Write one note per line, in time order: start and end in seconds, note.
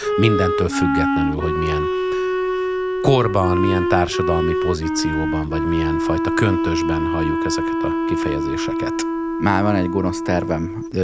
0.00 0.67 G#4
0.67 1.35 C#4
1.36 3.39 F#4
3.39 4.07 F4
4.08 4.77 F#4
4.77 5.45 D#4
5.47 10.92 E4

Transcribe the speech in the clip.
Mindentől függetlenül, hogy milyen korban, milyen társadalmi pozícióban, vagy milyen fajta köntösben halljuk ezeket a kifejezéseket. Már van egy gonosz tervem,